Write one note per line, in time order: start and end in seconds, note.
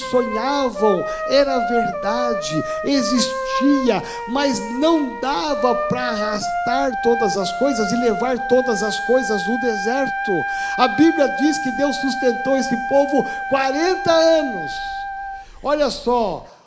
0.00 0.72 C5
0.73 0.95 D5
0.95 1.44 D#5
1.46 1.92 F5
1.92 2.40 D5
2.40 2.88 D#5
2.92 3.15 D5
3.15 3.86 C5
3.86 5.43 A#4
5.47 5.91 D5
5.91 6.39 D#5
6.39 6.88 F5
6.89 7.37 G5
7.38 8.35 F5
8.36 15.49 G5